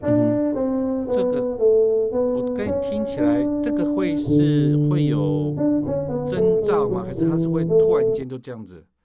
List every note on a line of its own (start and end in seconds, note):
0.02 0.55 D4
0.55 1.07 C4
1.07 1.59 B3
1.59 2.12 A3
2.12 2.65 B3
2.65 3.17 C#4
3.17 4.23 D4
4.26 5.56 D3
5.56 5.83 D4
5.86 6.08 C#4
6.08 6.35 B3
6.36 6.61 A3
6.61 6.88 G#3
6.89 7.15 F#3
7.17 7.68 E3
7.68 8.21 A3